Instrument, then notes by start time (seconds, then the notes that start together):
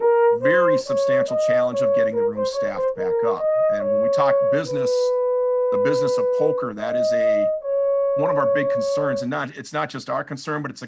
horn
0.00 A#4
0.40 C5
0.85 C#5
1.28 D#5
1.70 C#5
2.12 A#4
2.35 C5
2.52 C#5
2.75 C5
2.96 A#4
3.37 D#5
3.79 C#5
4.65 B4
6.77 D#5
7.61 C#5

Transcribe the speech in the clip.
very substantial challenge of getting the room staffed back up. And when we talk business, the business of poker, that is a one of our big concerns, and not it's not just our concern, but it's a